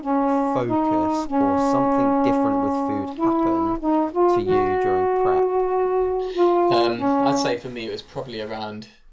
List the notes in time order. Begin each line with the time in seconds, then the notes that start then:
0.00 C#4
0.65 D#4
1.26 C#4
3.15 E4
3.79 D#4
4.11 F4
4.43 F#4
6.32 F4
6.95 C#4